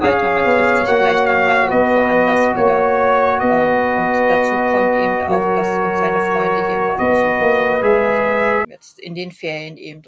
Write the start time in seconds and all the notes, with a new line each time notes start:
0.00 C#4 G#4 C#5 F5
0.44 B3
0.86 A#3 F#4 F#5
1.26 F5
1.69 B3 B4 D#5
2.54 A#3 C#5
3.39 B3 B4 D#5
5.27 F#3 A#4 C#5
6.98 B3 B4 D#5
7.40 A#3
7.81 G#3 G#4 E5